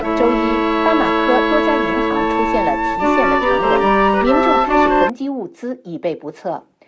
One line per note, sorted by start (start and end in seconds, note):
0.00 2.97 A3
0.00 2.97 E4
0.00 2.98 C#5
0.00 2.11 E5
2.14 3.40 A5
2.99 3.19 D4
2.99 3.43 F#4
2.99 3.61 D5
3.19 3.39 C#4
3.39 3.60 B3
3.39 4.65 G4
3.39 4.25 A#5
3.61 3.81 A3
3.61 3.79 C5
3.79 4.23 G3
3.79 4.11 D5
4.13 4.23 B4
4.25 4.65 C4
4.25 4.67 E5
4.25 5.09 A5
4.65 5.08 D4
4.65 5.07 F#4
4.65 4.89 D5
4.89 5.09 C5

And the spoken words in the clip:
周一，巴马科多家银行出现了提现的长龙，民众开始囤积物资以备不测。